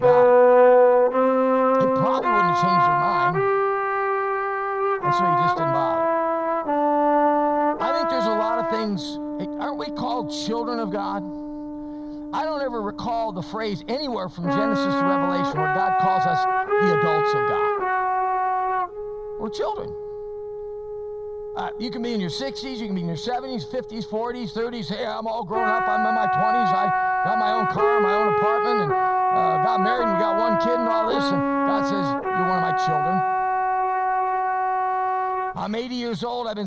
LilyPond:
\new Staff \with { instrumentName = "trombone" } { \time 4/4 \tempo 4 = 54 b4 c'4 f'4 g'4~ | g'8 f'8 e'4 d'4 e'4 | d'1~ | d'4 cis'4 fis'4 gis'4 |
fis'4 gis'2.~ | gis'2. fis'4~ | fis'4 gis'4 fis'4 e'4 | cis'4 fis'2. | }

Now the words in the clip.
got it. It probably wouldn't have changed their mind. And so you just didn't bother. I think there's a lot of things, aren't we called children of God? I don't ever recall the phrase anywhere from Genesis to Revelation where God calls us the adults of God. We're children. Uh, you can be in your 60s, you can be in your 70s, 50s, 40s, 30s. Hey, I'm all grown up. I'm in my 20s. I got my own car, my own apartment, and uh, got married, and we got one kid and all this. And God says, You're one of my children. I'm 80 years old. I've been